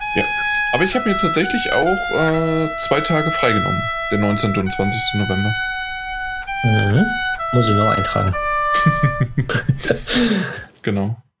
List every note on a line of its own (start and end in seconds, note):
0.00 0.92 G#5
0.92 1.38 E5
1.41 1.85 F#5
1.85 2.31 F5
2.32 4.63 E5
4.65 6.46 F#5
6.46 6.93 G5
6.95 7.38 F#5
7.38 8.31 E5
8.32 9.24 D5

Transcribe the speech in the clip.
Ja. Aber ich habe mir tatsächlich auch äh, zwei Tage freigenommen, der 19. und 20. November. Mhm. Muss ich noch eintragen. genau.